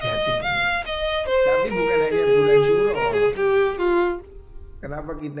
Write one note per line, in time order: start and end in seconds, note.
0.00 0.42 D#5
0.42 0.84 F5
0.85 1.25 D#5
1.25 1.67 C5
1.70 2.11 A#4
2.11 2.94 G#4
2.94 3.12 A#4
3.12 3.33 G#4
3.36 3.78 G4
3.78 4.20 F4